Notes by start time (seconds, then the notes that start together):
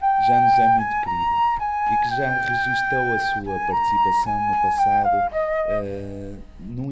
0.00 G5
0.78 G#5
1.05 A#5
1.59 G#5
2.10 G5
3.46 G#5
3.71 A#5
4.25 G#5
4.78 G5
5.04 F5
5.31 D#5